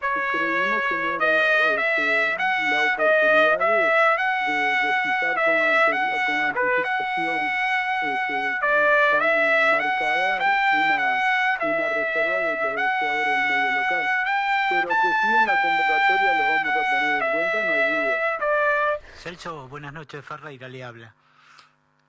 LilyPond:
\new Staff \with { instrumentName = "trumpet" } { \time 4/4 \tempo 4 = 101 cis''2 dis''4 e''4 | fis''4 dis''4 e''4 fis''4~ | fis''4 e''4 fis''4 b'8 fis''8~ | fis''2~ fis''8 d''4 e''8~ |
e''8 fis''4 g''4 fis''4 e''8~ | e''4. fis''2~ fis''8 | g''4 a''4 g''2 | fis''4 e''2 d''4 | }